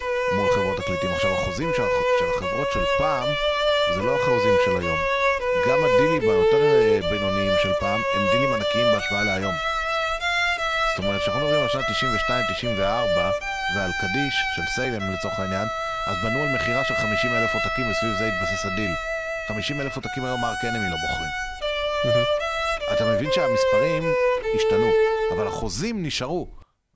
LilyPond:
\new Staff \with { instrumentName = "violin" } { \time 4/4 \tempo 4 = 75 b'4 cis''4 b'4 cis''4 | d''4 b'4 cis''8. b'4 a'16~ | a'8. d''4 cis''4 d''8 fis''8 e''16~ | e''8. f''8 e''8 d''4 e''4 d''16~ |
d''8. g''2 e''4~ e''16~ | e''1~ | e''4 fis''2 d''4 | e''8 d''8 c''4 b'8 a'4. | }